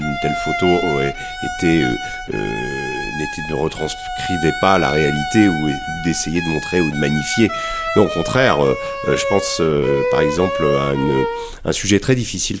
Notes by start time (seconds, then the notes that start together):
0.00 F5
1.14 F#5
2.31 G#5
3.75 F#5
6.34 G#5
6.92 F#5
7.48 E5
8.05 D#5
8.62 C#5
9.82 B4
10.37 C#5
10.92 A#4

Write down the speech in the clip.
une telle photo était n'était de n'écrivait pas la réalité ou d'essayer de montrer ou de magnifier. Non, au contraire, euh, euh, je pense euh, par exemple à une, un sujet très difficile